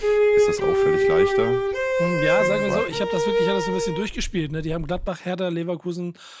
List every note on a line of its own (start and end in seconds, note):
0.00 0.58 G#4
0.59 1.73 G4
1.73 2.88 C5
2.91 4.06 A#4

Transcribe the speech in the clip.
ist das auffällig leichter? Hm, ja, sagen wir so, ich habe das wirklich alles so ein bisschen durchgespielt. Ne? Die haben Gladbach, Hertha, Leverkusen,